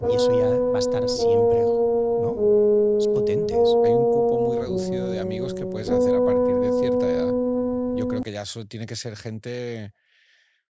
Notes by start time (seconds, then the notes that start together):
0.02 B3
1.18 A#3
2.35 G#3
3.50 A#3
4.67 F#3
5.87 B3